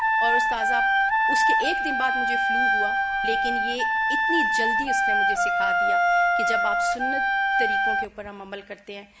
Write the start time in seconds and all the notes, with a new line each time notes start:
0.00 A5
0.58 G5
1.09 A5
1.62 G5
3.77 A5
4.85 G5
5.36 F5
6.97 G5